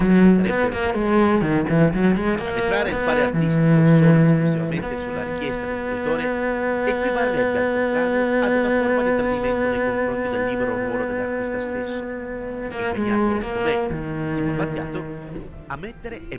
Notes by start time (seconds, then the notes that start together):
0.00 F#3
0.48 B3
0.72 A#3
0.93 G#3
1.41 D#3
1.69 E3
1.93 F#3
2.16 G#3
2.38 A#3
2.91 B3
3.33 E3
4.82 B3
12.71 A#3
12.95 G#3
13.42 A#3
13.91 D#3